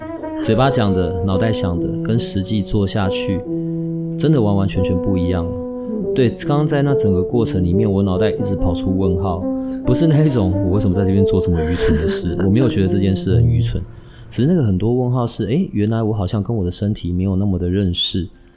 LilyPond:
\new Staff \with { instrumentName = "tuba" } { \time 4/4 \tempo 4 = 140 e'8 dis'8 cis'8 b8 ais4 b4 | e4 fis2 b4 | e2. b4~ | b2 g8 fis8 e4 |
a4 d4 g4 a8 b8 | c'4 g4 c'4 d'4 | dis'8 d'8 c'8 ais8 a4 ais8 a8 | g8 f8 dis4 f4 ais,4 | }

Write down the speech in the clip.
嘴巴讲的，脑袋想的，跟实际做下去，真的完完全全不一样。嗯，对，刚刚在那整个过程里面，我脑袋一直跑出问号，不是那一种我为什么在这边做这么愚蠢的事？我没有觉得这件事很愚蠢，只是那个很多问号是，哎，原来我好像跟我的身体没有那么的认识，